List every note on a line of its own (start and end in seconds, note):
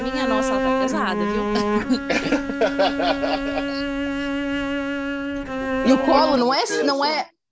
0.00 0.91 C4
0.91 1.82 G#3
1.82 5.46 C#4
5.46 6.37 C4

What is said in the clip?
Minha nossa, ela tá pesada, viu? É e o colo não é, não é